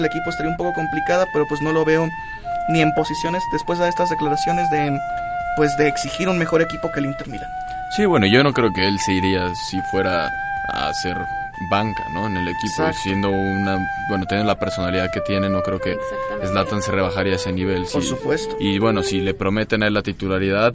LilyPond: \new Staff \with { instrumentName = "flute" } { \time 4/4 \tempo 4 = 99 f''4 g''4 a''2 | f''4 ais''4 a''4 g''4 | f''2 e''2 | fis''2 a''2 |
g''2. a''4~ | a''2 g''4. f''8 | e''4 d''4 c''4 d''8 c''8 | b'4 a'8 b'16 c''16 a'4 g'4 | }